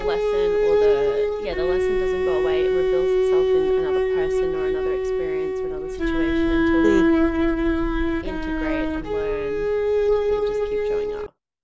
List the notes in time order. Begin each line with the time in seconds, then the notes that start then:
0.00 G#4
1.51 F#4
5.98 E4
8.26 D#4
9.04 G#4